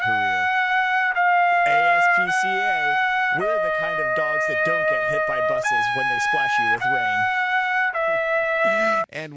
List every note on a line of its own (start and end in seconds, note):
0.00 1.13 F#5
1.15 2.26 F5
2.26 3.39 F#5
3.40 5.63 D#5
5.63 6.76 G#5
6.80 7.93 F#5
7.93 9.04 E5